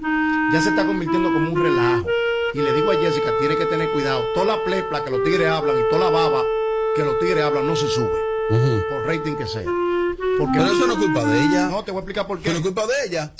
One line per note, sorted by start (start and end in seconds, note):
0.00 1.02 D#4
1.04 1.52 E4
1.52 2.02 F4
2.04 2.54 A#4
2.55 5.09 A4
5.09 5.58 G4
5.58 9.64 A4
9.64 10.14 F4
10.18 10.43 F#4
10.43 10.67 C4
10.67 10.92 F4
10.92 11.18 D#4
11.20 11.70 D4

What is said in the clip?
ya se está convirtiendo como un relajo. Y le digo a Jessica, tiene que tener cuidado. Toda la plepla que los tigres hablan y toda la baba que los tigres hablan no se sube. Por rating que sea. Porque Pero eso no es culpa de ella. No, te voy a explicar por qué. No es culpa de ella.